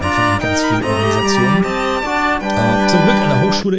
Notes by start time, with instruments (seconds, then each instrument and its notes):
0.00 cello D4, trombone F4, oboe D5, violin A#5
0.39 cello D#4, trombone D#4, oboe A#4, violin G5
0.62 violin B5
0.72 violin G5
0.82 cello A3, trombone C4, oboe D#5, violin A#5
1.02 trombone G4
1.22 cello G3, oboe D5
1.62 cello C4, oboe D#5, violin A5
2.00 cello D4, trombone F#4, oboe D5
2.40 cello G3, trombone D4, oboe B4, violin G5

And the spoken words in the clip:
einfach in ganz vielen Organisationen. Äh, zum Glück an der Hochschule